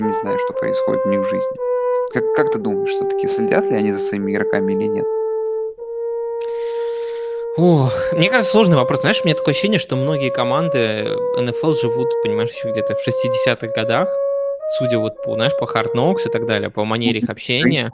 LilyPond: \new Staff \with { instrumentName = "horn" } { \time 4/4 \tempo 4 = 115 a'8 b'8 c''2 b'4 | a'4 g'2. | a'2. ais'4~ | ais'2. c''4~ |
c''2. cis''4~ | cis''4 b'4 ais'2 | cis''4 c''4 cis''2 | dis''4 cis''4 ais'2 | }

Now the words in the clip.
не знаю, что происходит у них в жизни. Как, как ты думаешь, все-таки следят ли они за своими игроками или нет? Ох, мне кажется, сложный вопрос. Знаешь, у меня такое ощущение, что многие команды НФЛ живут, понимаешь, еще где-то в 60-х годах, судя вот по, знаешь, по Hard Knocks и так далее, по манере их общения.